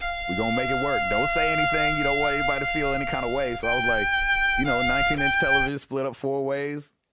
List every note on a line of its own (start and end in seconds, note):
0.00 3.62 F5
3.62 4.64 G5
4.64 5.16 F5
5.17 5.69 G5